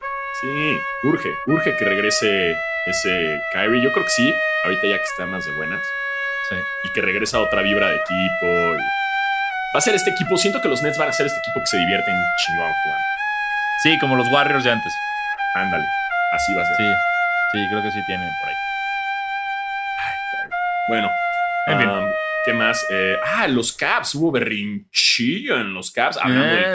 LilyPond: \new Staff \with { instrumentName = "trumpet" } { \time 4/4 \tempo 4 = 82 cis''2 dis''4 e''4~ | e''4 dis''2 cis''4~ | cis''2 dis''4 e''4 | g''4 fis''4 e''2 |
f''4 g''4 gis''4 g''4 | gis''4 g''4 f''2 | g''1 | f''2 dis''2 | }